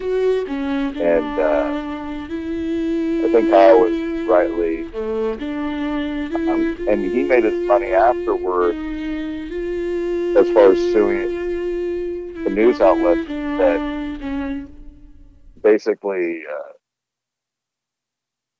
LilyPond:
\new Staff \with { instrumentName = "viola" } { \time 4/4 \tempo 4 = 131 fis'4 cis'4 d'2~ | d'4 e'2.~ | e'2~ e'8. a4 d'16~ | d'4.~ d'16 e'4 f'4~ f'16~ |
f'2~ f'8. dis'4~ dis'16~ | dis'8. f'2.~ f'16~ | f'2. e'8 d'8 | e'4 d'2 cis'4 | }